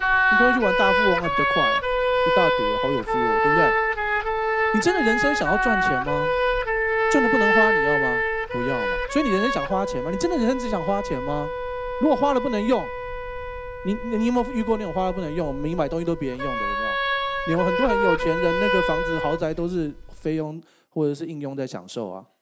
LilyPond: \new Staff \with { instrumentName = "oboe" } { \time 4/4 \tempo 4 = 99 fis'4 b'4 cis''4 b'4~ | b'4 a'4. gis'8 a'4 | gis'4 fis'4 b'4 a'4~ | a'2 b'4 cis''4 |
b'1~ | b'1~ | b'2. cis''4~ | cis''4 b'8 ais'8 b'2 | }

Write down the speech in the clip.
你可以去玩大富翁啊，比较快啊，一大叠，好有 feel，对不对？你真的人生想要赚钱吗？赚的不能花，你要吗？不要嘛。所以你人生想花钱吗？你真的人生只想花钱吗？如果花了不能用，你你有没有遇过那种花了不能用？你买东西都别人用的，有没有？你有很多很有钱人，那个房子豪宅都是费用或者是应用在享受啊，